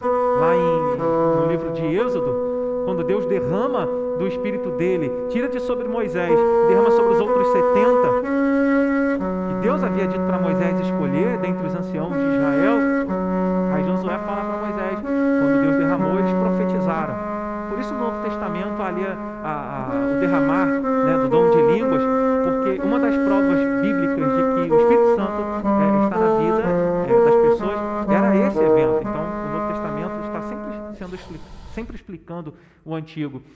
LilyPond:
\new Staff \with { instrumentName = "bassoon" } { \time 4/4 \tempo 4 = 62 b4 e4 b2~ | b2~ b8 ais4 b8~ | b8 cis'4 fis2~ fis8~ | fis8 cis'4 fis4 gis4 cis'8~ |
cis'8 fis4 gis2~ gis8~ | gis8 cis'4 c'8 ais8 c'4 cis'8~ | cis'4 c'8 ais8 gis8 g8 a8 f8 | ais8 gis8 g8 dis8 gis2 | }